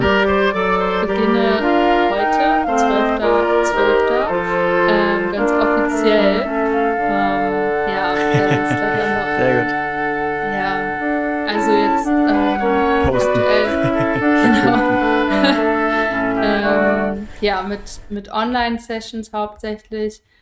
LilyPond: <<
  \new Staff \with { instrumentName = "flute" } { \time 4/4 \tempo 4 = 112 d''2. f''4 | g''4 f''8 dis''8 d''4 c''8 dis''8 | c''2 d''4 e''4~ | e''8 f''4. fis''2~ |
fis''1~ | fis''4. a''4 fis''4.~ | fis''8 d''4 e''4 fis''4.~ | fis''8 e''2~ e''8 d''4 | }
  \new Staff \with { instrumentName = "oboe" } { \time 4/4 ais'8 c''8 d''8 c''8 ais'2~ | ais'4 c''4 ais'2 | a'2 f'4 ais'4 | a'1~ |
a'1~ | a'2. b'8 cis''8~ | cis''8 b'4. a'4. b'8~ | b'4 a'4. g'8 fis'4 | }
  \new Staff \with { instrumentName = "clarinet" } { \time 4/4 g'4 a'4 g'4 f'4 | dis'4 c'4 f'4 g'4 | f'2 d'2 | cis'4 d'2.~ |
d'1~ | d'4. e'4 d'4 cis'8~ | cis'8 fis'4 e'4 d'4.~ | d'2 cis'4 a4 | }
  \new Staff \with { instrumentName = "bassoon" } { \time 4/4 g4 fis4 g4 d'4 | dis'4 a4 ais4 dis4 | f2 ais4 a8 g8 | a4 d2.~ |
d1~ | d8 d'4 cis'4 d'4 ais8~ | ais8 b4 cis'4 d'8 cis'8 b8 | a8 g8 a4 a,4 d4 | }
>>